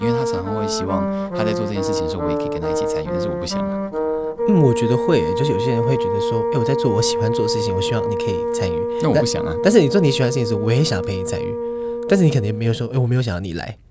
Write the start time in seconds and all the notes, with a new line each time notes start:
0.00 A#3
0.45 A3
0.86 G3
1.29 F3
1.73 D#3
2.16 D3
2.60 D#3
3.04 F3
3.49 G3
3.91 D#3
4.36 A#3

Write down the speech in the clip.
因为他常常会希望他在做这件事情的时候，我也可以跟他一起参与，但是我不想啊。嗯，我觉得会，就是有些人会觉得说，哎，我在做我喜欢做的事情，我希望你可以参与。那我不想啊。但是你做你喜欢的事情的时候，我也想陪你参与。但是你肯定没有说，哎，我没有想要你来。